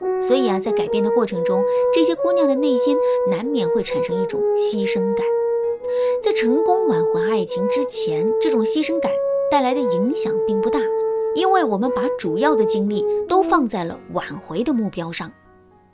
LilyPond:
\new Staff \with { instrumentName = "horn" } { \time 4/4 \tempo 4 = 140 fis'4. gis'8 ais'4 b'4~ | b'4 cis''4 b'2 | ais'4 b'8 ais'8 gis'4 ais'4~ | ais'4. b'4 a'4.~ |
a'4. b'4 a'4.~ | a'8 cis''2 b'4 a'8~ | a'2.~ a'8 b'8~ | b'8 a'4. gis'4 e'4 | }